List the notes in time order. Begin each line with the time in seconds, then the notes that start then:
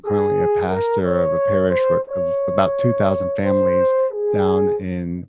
0.03 G#4
0.67 A#4
1.04 C#5
1.69 C5
2.07 C#5
3.43 C5
4.10 G#4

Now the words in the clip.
currently a pastor of a parish of about 2,000 families down in